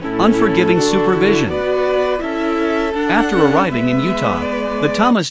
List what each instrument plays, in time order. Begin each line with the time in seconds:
0.00 cello A2, viola C#4, violin E4 A4
0.74 cello D3, viola D4, violin F#4
1.13 viola E4
1.46 cello B3, viola F#4, violin B4 D5
2.18 cello C#4, viola E4, violin A4 E5
2.94 cello D4, viola D4, violin F#5
3.31 viola C#4
3.66 cello G#3, viola B3, violin B4 E5
4.41 violin D5